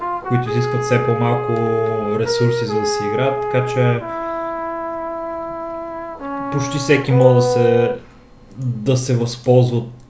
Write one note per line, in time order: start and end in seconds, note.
0.00 0.22 F4
0.24 0.46 F#4
0.46 2.22 G#4
2.24 2.68 A#4
2.68 3.99 G#4
3.99 6.19 E4
6.19 7.07 C#4
7.09 7.97 B3